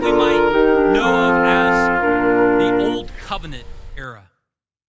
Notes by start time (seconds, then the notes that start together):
0.00 D3 F4 A#4
0.50 D#3 D#4 G4
0.75 D4
0.99 F3 C4 F4 A4
2.00 A#2 D4 A#4